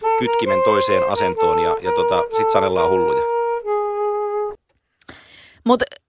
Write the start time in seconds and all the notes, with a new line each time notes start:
0.01 A4
0.23 A#4
0.44 C5
1.14 A#4
1.34 A4
1.83 A#4
2.29 A4
2.73 A#4
3.62 G#4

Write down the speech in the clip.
kytkimen toiseen asentoon ja, ja tota, sit sanellaan hulluja. Mutta